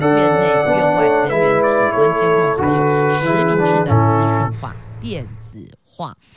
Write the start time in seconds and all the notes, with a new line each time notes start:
0.00 D4 A4 D5 F#5
0.31 C#4
0.65 B3 D4
0.95 A3 C#5
1.26 G#3 E4 B4 E5
1.62 D5
1.91 A3 A4 C#5
2.57 D3 F#4 B4
3.21 E3 E4 G#4
3.57 D4
3.86 A2 C#4 E4 A4